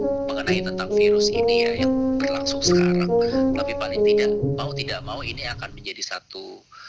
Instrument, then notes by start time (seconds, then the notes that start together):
tuba
0.00 C#4
0.47 F#3
0.89 G#3
1.34 A#3
1.78 C4
2.20 C#4
2.65 F3
3.08 A#3
3.31 C4
3.53 C#4
3.94 G#3
4.42 C#3